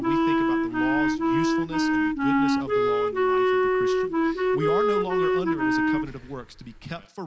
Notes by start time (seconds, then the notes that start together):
0.00 E4
0.70 D#4
1.17 E4
1.69 D#4
2.14 C#4
2.66 G#4
3.12 F#4
4.09 E4
4.34 F#4
4.57 G#4
5.06 F#4
5.42 E4
5.55 D#4